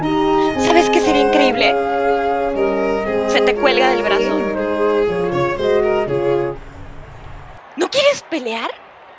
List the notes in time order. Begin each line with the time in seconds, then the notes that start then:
0.00 D#4 G4 D#5 A#5
0.54 C4 G#4 G#5
1.02 G#3 C5 F#5
1.27 D#4
1.51 C#4 G#4 F5
2.54 G3 A#4 D#5
3.03 G#3 C4 G#4
3.55 F4 A#4 C#5
4.06 G3 D#4
4.54 G#3 G#4 C5
5.07 F3 F4 C#5
5.31 C#3 C#5
5.56 G#3 F#4 C5 D#5
5.83 A#4
6.06 C#3 F4 G#4 C#5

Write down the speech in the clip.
¿Sabes qué sería increíble? Se te cuelga del brazo. ¿Qué? ¿No quieres pelear?